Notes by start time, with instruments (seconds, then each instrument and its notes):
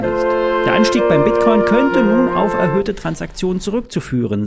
0.00 bassoon A3, clarinet F4, oboe C5, flute C5
0.94 bassoon A#3, flute D5
1.44 oboe A#4
1.90 bassoon F3, flute C5
2.36 oboe A4